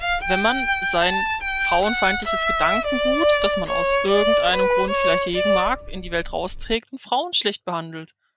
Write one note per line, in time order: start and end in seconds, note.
0.00 0.20 F5
0.20 1.00 G5
1.00 1.40 A5
1.40 1.81 G5
1.83 2.24 F#5
2.25 2.83 E5
2.83 3.65 D5
3.67 4.06 C#5
4.06 4.47 D5
4.52 4.87 B4
4.87 5.28 C#5
5.34 5.75 D5